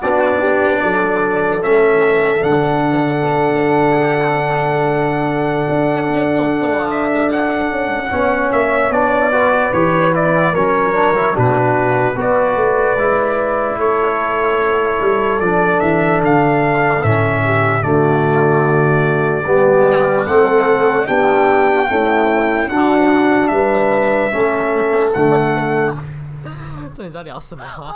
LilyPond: <<
  \new Staff \with { instrumentName = "trumpet" } { \time 4/4 \tempo 4 = 74 d''2 e''4 fis''4~ | fis''1~ | fis''8 e''8 fis''4. e''8 d''4 | cis''8 d''8 cis''4 b'4 d''4~ |
d''4 cis''2 d''8 e''8 | f''4 e''4 d''2~ | d''4 fis''4 g''2 | fis''4 e''2 fis''4 | }
  \new Staff \with { instrumentName = "horn" } { \time 4/4 fis'8 g'8 a'2.~ | a'1~ | a'2 cis''4. b'8~ | b'4 ais'4 fis'4 b'4~ |
b'4 a'2.~ | a'4. g'8 fis'2 | g'4 a'4 g'4 e'4 | fis'4 b'4 a'2 | }
  \new Staff \with { instrumentName = "trombone" } { \time 4/4 d'2 cis'4 d'4~ | d'1~ | d'2 cis'4 d'8 fis'8 | g'8 e'8 cis'8 d'16 e'16 d'4 fis'4 |
e'2. d'4~ | d'4 cis'4 a2 | b4 c'4 d'4 a4 | d'2 cis'4 a4 | }
  \new Staff \with { instrumentName = "tuba" } { \time 4/4 b4 fis4 a4 d4~ | d2. d'4~ | d'4. cis'8 b8 ais8 b4 | e4 fis4 b,4 b8 a8 |
gis4 a4. g8 f8 e8 | d4 a,4 d2 | g4 a4 b4 cis'4 | d'4 g4 a4 d4 | }
>>